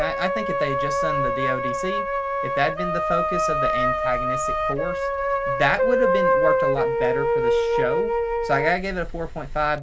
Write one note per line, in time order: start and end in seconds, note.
0.00 2.75 C#5
2.75 4.75 D#5
4.75 5.75 C#5
5.77 6.75 C5
6.75 8.75 A#4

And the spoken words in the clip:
I, I think if they had just done the DODC, if that had been the focus of the antagonistic force, that would have been worked a lot better for the show. So I gotta give it a four point five,